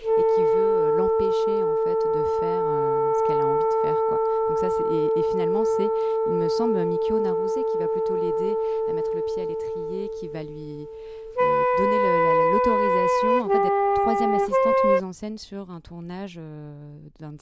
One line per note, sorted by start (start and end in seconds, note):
0.00 11.35 A4
11.35 13.42 B4
13.44 14.47 G4
14.50 15.00 C5